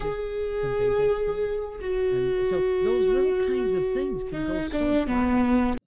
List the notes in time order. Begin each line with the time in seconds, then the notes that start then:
0.00 G#4
1.80 F#4
4.32 D#4
4.72 D4
5.07 B3